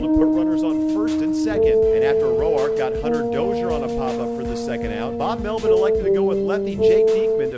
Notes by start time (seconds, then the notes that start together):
0.00 D#4
1.53 A3
3.01 A#3
5.62 A3
6.01 G3
6.77 A3